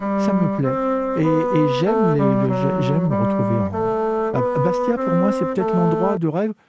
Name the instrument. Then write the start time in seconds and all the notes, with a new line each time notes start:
bassoon
0.00 G3
0.62 C4
1.22 B3
1.85 A3
2.17 G3
2.48 F#3
3.08 G3
3.71 A3
4.33 B3
4.95 C4
5.58 A3